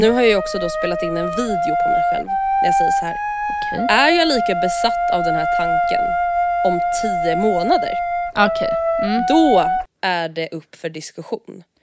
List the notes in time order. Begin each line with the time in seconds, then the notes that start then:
0.00 D#5
1.47 F5
2.26 G5
3.01 G#5
3.77 F5
8.34 E5
9.06 F#5